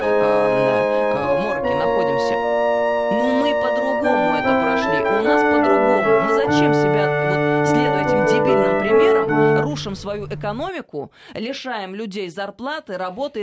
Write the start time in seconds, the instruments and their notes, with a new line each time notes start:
0.00 tuba G#3, trombone D#4, horn C5, trumpet G#5
1.20 tuba C#4, trombone F4, horn C#5
1.62 tuba B3, trumpet A#5
1.80 tuba A#3
2.41 horn D5
4.02 tuba B3, trombone D4, trumpet G5
4.42 tuba C4, trombone E4, horn C5
4.62 horn A#4
4.81 tuba C#4, horn A4, trumpet A5
5.03 trumpet G5
5.24 tuba D4, trombone D4, trumpet F#5
5.62 tuba G3, horn B4, trumpet E5
6.02 tuba A3, trombone C#4, horn A4
6.45 tuba D3, trombone D4, trumpet F#5
7.66 tuba D4
7.84 tuba C#4
8.04 tuba B3, horn B4
8.23 tuba A3
8.45 tuba G3, trumpet E5
8.85 tuba A3, trombone C#4, horn A4
9.27 tuba D3, trombone A3, trumpet F#5